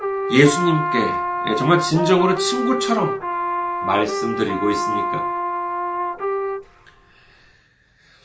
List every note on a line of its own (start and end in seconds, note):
0.00 0.43 G4
0.44 1.93 F4
1.95 2.16 D#4
2.18 2.35 F4
2.35 3.20 G4
3.21 4.06 F4
4.07 4.48 G4
4.48 6.18 F4
6.19 6.62 G4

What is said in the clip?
예수님께 정말 진정으로 친구처럼 말씀드리고 있습니까?